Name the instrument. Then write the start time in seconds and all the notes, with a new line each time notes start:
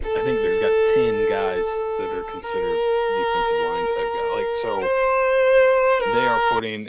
violin
0.03 A4
2.42 A#4
4.81 C5
6.00 A#4